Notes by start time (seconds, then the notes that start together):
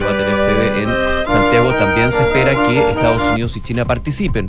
0.00 G3 G4 B4 D5
0.83 C4 C5 D#5
1.25 D4 F4 A#4 F5
1.68 D#4 G5
2.10 A#3 D4 F5
2.30 C4 D#4
2.54 D4 F4
2.73 A#3 D4
2.94 D#4 G5
3.16 D4 F4 F5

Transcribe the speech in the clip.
va a tener sede en Santiago. También se espera que Estados Unidos y China participen.